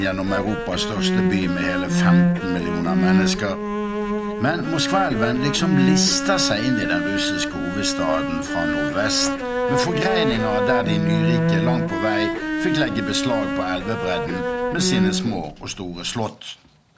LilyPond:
\new Staff \with { instrumentName = "cello" } { \time 4/4 \tempo 4 = 126 cis'8 b8 ais8 gis8 fis4 cis'4 | f4 ais8 gis8 fis4 gis4~ | gis4.~ gis16 cis'4 a8 gis8 fis16~ | fis8. cis'4 d'2 cis'16~ |
cis'4.~ cis'16 d'4 cis'4 b16~ | b8. a4 b4 e4~ e16~ | e4 e'4 dis'4 cis'4~ | cis'4 ais4 b4 fis4 | }